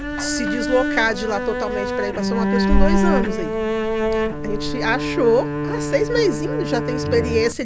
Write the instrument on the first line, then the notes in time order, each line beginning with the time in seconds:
cello
0.00 D4
1.06 B3
2.16 G3
3.26 A3
4.30 D3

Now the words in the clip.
se deslocar de lá totalmente para ir para São Mateus com dois anos aí. A gente achou, ah, seis meses já tem experiência é.